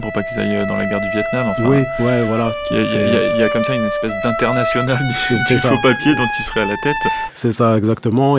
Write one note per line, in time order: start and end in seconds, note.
0.00 2.43 E5
2.43 4.05 D5
4.08 4.88 E5
4.88 5.66 F#5
5.66 6.48 G#5
6.49 7.29 A5